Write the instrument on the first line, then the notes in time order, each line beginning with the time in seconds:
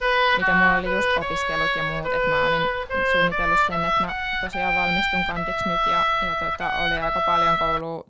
oboe
0.00 B4
0.40 F#4
0.85 B4
1.20 C#5
2.04 B4
2.89 C5
3.30 D5
3.70 E5
4.07 F#5
4.52 G5
5.35 E5
6.59 F#5
7.01 E5